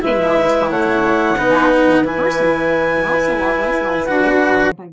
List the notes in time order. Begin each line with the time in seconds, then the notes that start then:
0.00 G#3 E4 B4 E5
0.70 A3 C#5 F#5
1.37 B3 D#4 B4
2.02 E3 E4 G#5
3.41 E4
4.05 D4 F#4 F#5